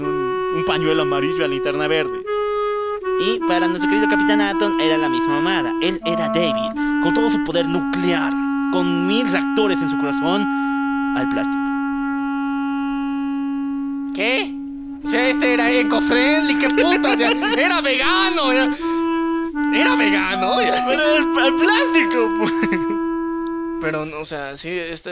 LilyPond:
\new Staff \with { instrumentName = "clarinet" } { \time 4/4 \tempo 4 = 80 fis'2. gis'4 | fis'8 e'8 d'4 e'2 | a4 d'4 cis'2~ | cis'1~ |
cis'1 | d'1 | e'8 d'8 e'4 d'4 b4 | e'1 | }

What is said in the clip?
un, un pañuelo amarillo a linterna verde. Y para nuestro querido Capitán Atom era la misma mamada. Él era débil, con todo su poder nuclear, con mil reactores en su corazón, al plástico. ¿Qué? O sea, este era eco-friendly, qué puta. Era vegano. Era vegano. Pero el, el plástico, pues. Pero, o sea, sí, está,